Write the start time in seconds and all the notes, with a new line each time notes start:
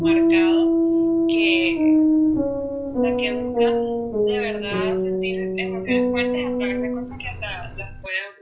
0.00 E4
1.75 D#4
2.35 C#4
2.95 B3
3.53 A#3
4.12 G#3
4.72 F#3
5.87 B3